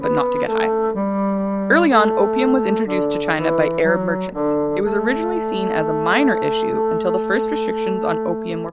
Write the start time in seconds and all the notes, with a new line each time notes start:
0.00 B3
0.46 A3
0.94 G3
1.90 A3
2.85 D3
3.37 E3
3.83 F#3
4.33 D3
4.84 A3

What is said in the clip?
but not to get high. Early on, opium was introduced to China by Arab merchants. It was originally seen as a minor issue until the first restrictions on opium were